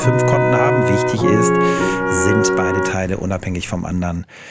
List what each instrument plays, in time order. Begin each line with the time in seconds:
0.00 tuba B2, trombone D#4, horn F#4, trumpet B4
1.19 tuba F3, trombone C#4, horn G#4, trumpet C#5
1.79 tuba F#3, horn F#4, trumpet A#4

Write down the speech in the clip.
fünf Konten haben. Wichtig ist, sind beide Teile unabhängig vom anderen